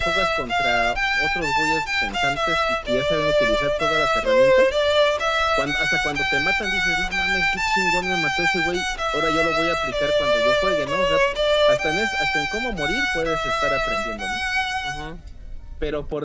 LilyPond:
\new Staff \with { instrumentName = "violin" } { \time 4/4 \tempo 4 = 127 e''4 f''4 g''4 a''4 | g''8 f''8 e''4 d''2 | e''4 c''4 d''4 e''4 | fis''4 g''4 fis''4 g''4 |
a''4 g''4. fis''8 e''4~ | e''4 d''2 cis''4 | d''4 g''2 fis''4 | e''2 fis''2 | }